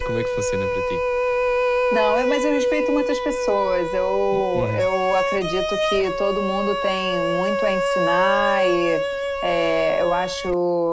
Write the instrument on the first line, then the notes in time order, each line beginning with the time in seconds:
violin
0.00 B4
4.79 C#5
5.41 D#5
6.04 C#5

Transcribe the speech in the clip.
Como é que funciona para ti? Não, eu, mas eu respeito muitas pessoas. Eu, eu acredito que todo mundo tem muito a ensinar e é, eu, acho,